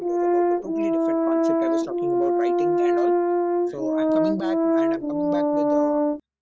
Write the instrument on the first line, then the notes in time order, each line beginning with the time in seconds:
horn
0.00 F4
0.64 E4
1.89 F4
3.77 D#4
4.37 E4
5.01 D4